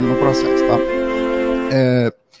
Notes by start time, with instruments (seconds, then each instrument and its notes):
0.00 cello C4, viola E4, violin G4 C5
0.86 cello A3, viola C4, violin F4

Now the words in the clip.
no processo, tá? É,